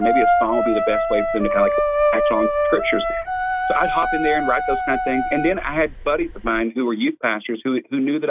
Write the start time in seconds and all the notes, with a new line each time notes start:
0.00 F5
0.48 E5
1.39 D5
2.78 E5
3.25 F#5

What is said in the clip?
maybe a song would be the best way for them to kind of like catch on scriptures. So I'd hop in there and write those kind of things. And then I had buddies of mine who were youth pastors who who knew that